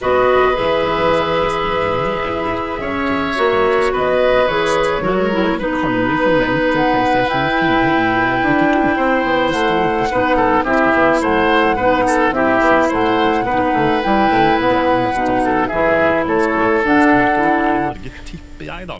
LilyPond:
<<
  \new Staff \with { instrumentName = "flute" } { \time 4/4 \tempo 4 = 107 dis''4 e''2.~ | e''2. dis''4 | cis''2 b'2 | fis''4 g''2.~ |
g''4 fis''2 e''4 | fis''2 e''4 fis''4~ | fis''4 g''4 fis''2 | e''4 cis''4 fis''2 | }
  \new Staff \with { instrumentName = "oboe" } { \time 4/4 b'1~ | b'4 cis''2 b'4~ | b'4 ais'4 b'2~ | b'1 |
c''2 b'8 a'8 g'4 | c''4 b'8 a'8 g'4 c''4 | b'2.~ b'8 a'8 | gis'4 a'2. | }
  \new Staff \with { instrumentName = "clarinet" } { \time 4/4 fis'4 gis'2.~ | gis'2 fis'2 | gis'4 fis'8 e'8 dis'2~ | dis'4 e'2.~ |
e'2 dis'4 e'4~ | e'4 dis'4 e'2 | dis'4 e'2 dis'4 | e'2 d'4 e'4 | }
  \new Staff \with { instrumentName = "bassoon" } { \time 4/4 b4 e2. | e'4 cis'4 ais4 b4 | e4 fis4 b2~ | b4 e'2 d'4 |
c'8 b8 a4 b4 c'8 b8 | a4 b4 c'8 b8 a4 | b8 a8 g8 a8 b4 b,4 | e4 a4 d'2 | }
>>